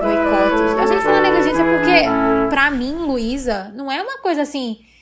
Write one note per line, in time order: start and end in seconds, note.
0.00 0.50 G#3
0.00 0.74 E4
0.00 0.76 B4
0.00 0.24 E5
0.24 0.49 D5
0.49 1.00 A3
0.49 1.00 C#5
0.74 0.87 F#4
0.74 1.51 A4
0.88 1.00 G4
1.02 1.52 D3
1.02 1.50 F#4
1.02 2.03 B4
1.50 2.01 E3
1.50 1.75 E4
1.50 2.03 G#4
1.77 2.01 D4
2.01 2.52 A2
2.01 2.52 C#4
2.01 2.55 E4
2.01 2.53 A4